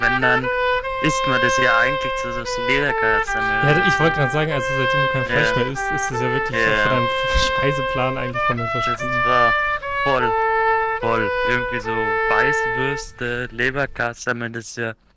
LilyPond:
\new Staff \with { instrumentName = "oboe" } { \time 4/4 \tempo 4 = 147 g'8 a'8 b'4 c''2~ | c''2 b'4 a'4 | g'2. c''4~ | c''4 b'4 g'4 a'4 |
c''1~ | c''8 d''8 e''4 d''2 | cis''4 a'2 b'4~ | b'4 a'2. | }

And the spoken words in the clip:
Wenn dann isst man das ja eigentlich zu so Lederkatzen. Ja, ich wollte gerade sagen, also seitdem du kein Fleisch Ja. mehr isst, ist das ja wirklich Ja. von deinem Speiseplan eigentlich komplett Das verschwunden. war voll. voll. Irgendwie so Weißwürste, Leberkassemmeln, das ist ja.